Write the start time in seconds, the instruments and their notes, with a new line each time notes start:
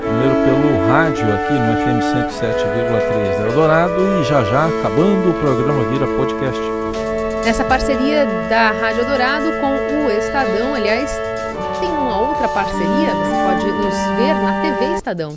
0.00 double bass C#4, cello E4, clarinet A4, flute E5
1.14 cello D4, double bass D4, flute F#5
2.29 double bass G#3, cello B3, clarinet B4, flute E5
3.47 cello E4, flute D5
4.61 double bass A3, clarinet A4, flute C#5
6.92 cello A4, clarinet C#5, flute E5
11.54 double bass F#3, clarinet D5, flute A5
12.68 double bass G3, cello D4, flute A#5
13.27 double bass A3, flute G5
13.58 flute A#5
13.86 double bass G3, cello G4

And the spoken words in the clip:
primeiro pelo rádio aqui no FM 107,3 da Eldorado e já já, acabando, o programa vira podcast. Nessa parceria da Rádio Eldorado com o Estadão, aliás, tem uma outra parceria, você pode nos ver na TV Estadão,